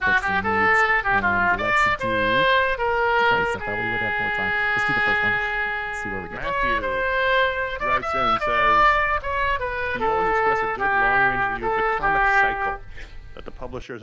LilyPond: \new Staff \with { instrumentName = "oboe" } { \time 4/4 \tempo 4 = 150 fis'8 g'8 a'4. g'8 f'4 | d''4 c''2 ais'4~ | ais'4 gis'2.~ | gis'1 |
cis''4 c''2~ c''8 d''8 | e''4 d''2 cis''4 | b'4 a'2 g'4~ | g'4 a'4 g'2 | }